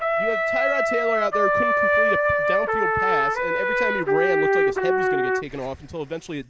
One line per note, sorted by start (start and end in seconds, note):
0.00 1.31 E5
1.31 2.67 D5
2.67 3.35 A4
3.35 4.04 B4
4.06 4.74 G4
4.76 5.45 F#4